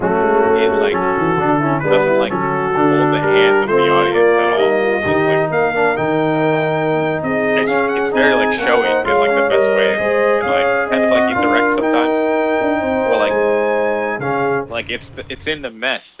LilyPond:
<<
  \new Staff \with { instrumentName = "trumpet" } { \time 4/4 \tempo 4 = 131 fis'2 a'2 | b'4 a'2 ais'4 | c''4 d''4 dis''2 | f''4 g''2~ g''8. dis''16~ |
dis''8. f''8 fis''8 gis''4 fis''4 f''16~ | f''8. dis''2 f''4 dis''16~ | dis''8. f''4 g''2~ g''16~ | g''4 gis''2 f''4 | }
  \new Staff \with { instrumentName = "horn" } { \time 4/4 cis'2 fis'4. e'8 | d'8 e'8 fis'2 g'4 | f'2 dis'8 f'8 g'4 | ais'2.~ ais'8. gis'16~ |
gis'2~ gis'8. ais'8 c''8 cis''16~ | cis''4.~ cis''16 c''4 cis''4 dis''16~ | dis''8. ais'2.~ ais'16 | c''2. gis'4 | }
  \new Staff \with { instrumentName = "trombone" } { \time 4/4 a2 cis'4 d'8 cis'8 | b4 cis'4 d'2 | c'4 ais2 dis'4~ | dis'8 d'8 dis'2.~ |
dis'8. cis'4 dis'4 cis'8 dis'8 f'16~ | f'16 cis'8 ais'4 gis'2~ gis'16~ | gis'16 fis'8 f'4 dis'2~ dis'16~ | dis'2. cis'4 | }
  \new Staff \with { instrumentName = "tuba" } { \time 4/4 fis8 gis8 a8 gis8 fis8 e8 d4 | g4 fis4 d4 g4 | a4 ais4 g4 dis4 | ais4 dis2~ dis8. c'16~ |
c'8. cis'4 c'4 ais4 gis16~ | gis8. g4 gis4 cis'4 c'16~ | c'8. d'4 dis'4.~ dis'16 d'8 | c'8 ais8 gis2 cis4 | }
>>